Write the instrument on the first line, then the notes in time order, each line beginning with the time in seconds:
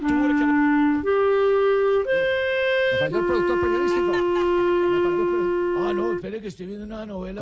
clarinet
0.00 D4
1.03 G4
2.05 C5
3.10 F4